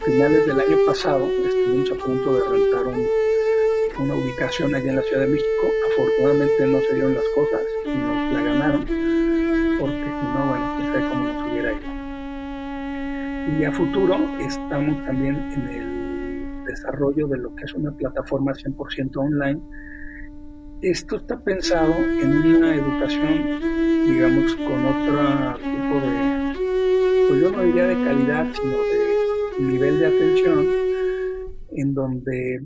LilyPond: \new Staff \with { instrumentName = "viola" } { \time 4/4 \tempo 4 = 61 a'8 g'8 fis'4 g'4 a'4 | b'4 a'2. | d'4 e'4 d'2 | cis'1~ |
cis'4 d'2.~ | d'2 e'4 d'4 | e'4 d'4 cis'4 fis'4 | b4 gis'4 fis'2 | }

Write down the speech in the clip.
finales del año pasado estuvimos a punto de rentar una ubicación allá en la Ciudad de México. Afortunadamente no se dieron las cosas y nos la ganaron, porque si no, bueno, quién sabe cómo nos hubiera ido. Y a futuro estamos también en el desarrollo de lo que es una plataforma 100% online. Esto está pensado en una educación, digamos, con otro tipo de, pues yo no diría de calidad, sino de, nivel de atención en donde